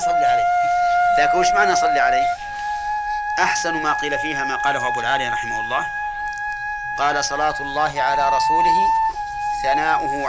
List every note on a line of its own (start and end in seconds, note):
0.00 2.35 F5
2.35 7.94 G#5
7.95 9.12 A5
9.13 10.28 G#5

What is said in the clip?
صل عليه. لكن وش معنى صل عليه؟ أحسن ما قيل فيها ما قاله أبو العالي رحمه الله. قال صلاة الله على رسوله ثناؤه